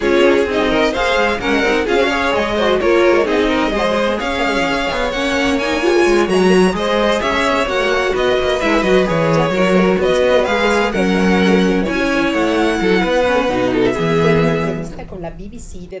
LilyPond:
<<
  \new Staff \with { instrumentName = "violin" } { \time 4/4 \tempo 4 = 129 cis''4 dis''4 f''4 fis''4 | f''4 dis''4 cis''4 dis''4~ | dis''4 f''2 fis''4 | gis''4. ais''4 dis''4 e''8~ |
e''8 fis''4 dis''4 e''8 dis''8 cis''8~ | cis''4. dis''4 f''4 fis''8~ | fis''4. gis''4 fis''4.~ | fis''4.~ fis''16 e''2~ e''16 | }
  \new Staff \with { instrumentName = "violin" } { \time 4/4 gis'4. ais'8 c''4 ais'4 | gis'8 cis''4 c''8 ais'4 gis'8 ais'8 | c''4 cis''2.~ | cis''2~ cis''8 c''4 cis''8~ |
cis''4. b'2~ b'8~ | b'8 ais'4 b'2 ais'8~ | ais'4. cis''2 a'8 | b'4. a'8 gis'2 | }
  \new Staff \with { instrumentName = "viola" } { \time 4/4 f'4 dis'4 gis'4 cis'8 dis'8 | f'16 fis'16 gis'4 fis'8 f'4 dis'4 | gis'2. cis'4 | dis'8 f'4 fis'4 gis'4.~ |
gis'8 fis'2 e'8 fis'8 gis'8~ | gis'8 fis'2 gis'4 cis'8~ | cis'4. e'2~ e'8~ | e'8 cis'8 dis'4 b2 | }
  \new Staff \with { instrumentName = "cello" } { \time 4/4 cis'4 c'4 ais8 gis8 ais8 c'8 | cis'4 gis4 ais4 c'4 | gis4 cis'4. b8 ais4~ | ais4 gis8 fis4 gis4 cis'8~ |
cis'8 ais4 b8 ais8 gis8 fis8 e8~ | e8 fis4 b4 gis4 fis8~ | fis4. cis'4 a4 fis8 | b4 b,4 e2 | }
>>